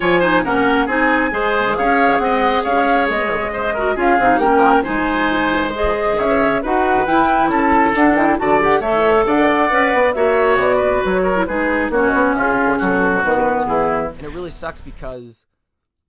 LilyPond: <<
  \new Staff \with { instrumentName = "flute" } { \time 4/4 \tempo 4 = 136 gis''4 fis''4 gis''2 | f''4 fis''4 f''4 dis''4~ | dis''4 f''4 g''4 gis''4~ | gis''4 dis''4 e''4 fis''4 |
g''4 a''4 fis''8 g''8 a''8 fis''8 | e''4 fis''2 e''4 | d''4 cis''4 b'4 cis''4 | gis'4 a'4 b'4 gis'4 | }
  \new Staff \with { instrumentName = "oboe" } { \time 4/4 cis''8 c''8 ais'4 gis'4 c''4 | cis''4 dis''4 cis''2 | c''8 ais'8 gis'4 ais'4 c''4~ | c''2 cis''4 b'4~ |
b'4 a'2 d''4 | cis''4 d''2 cis''4~ | cis''8 b'4 ais'8 gis'4 fis'4 | f'4 fis'2 e'4 | }
  \new Staff \with { instrumentName = "clarinet" } { \time 4/4 f'8 dis'8 cis'4 dis'4 gis'4~ | gis'1~ | gis'8 fis'8 f'8 dis'8 cis'4 dis'4~ | dis'4 gis'2 fis'4 |
e'2 d'8 e'8 fis'8 g'8 | a'2 b'4 fis'4~ | fis'4.~ fis'16 e'16 dis'4 cis'4~ | cis'2 b2 | }
  \new Staff \with { instrumentName = "bassoon" } { \time 4/4 f4 ais4 c'4 gis4 | cis'4 c'4 cis'4 gis4~ | gis4 cis'8 c'8 ais4 gis4~ | gis2 cis'4 dis'4 |
e'4 cis'4 d'4 d4 | a4 d'4 cis'8 b8 ais4 | b4 fis4 gis4 ais8 b8 | cis'4 fis4 dis4 e4 | }
>>